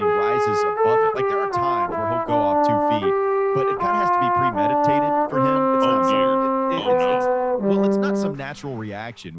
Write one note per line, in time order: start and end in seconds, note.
0.00 0.76 G#4
0.76 1.14 A4
1.15 1.51 G4
1.51 1.89 F4
1.90 2.27 E4
2.27 3.01 D4
3.01 3.77 G4
3.79 4.53 F4
4.53 5.29 D4
5.30 6.82 C4
6.84 7.58 B3
7.58 8.34 G3